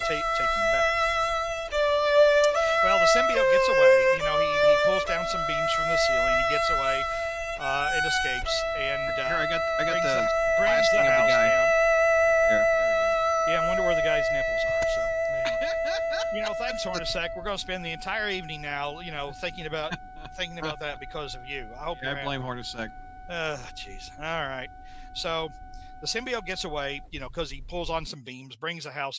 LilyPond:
\new Staff \with { instrumentName = "violin" } { \time 4/4 \tempo 4 = 71 e''2 d''4 e''4 | c''4 d''4 e''2~ | e''4 fis''4 e''2~ | e''1~ |
e''1~ | e''8. fis''2.~ fis''16~ | fis''1~ | fis''1 | }